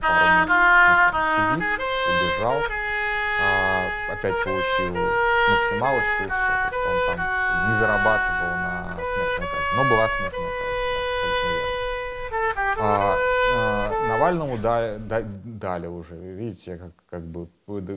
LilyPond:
\new Staff \with { instrumentName = "oboe" } { \time 4/4 \tempo 4 = 134 dis'4 f'4. dis'4 gis'8 | c''4. ais'8 gis'2~ | gis'4. ais'8 c''4 ais'4~ | ais'4 gis'4 fis'4 b'4 |
fis'1 | b'4 cis''2 b'4~ | b'2.~ b'8 a'8 | g'8 a'8 b'2 a'4 | }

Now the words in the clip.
пару месяцев. Ну что, он сидит, убежал, а, опять получил максималочку и все. То есть он там не зарабатывал на смертную казнь. Но была смертная казнь, да, абсолютно верно. А, а, Навальному дали, дали уже, видите, как, как бы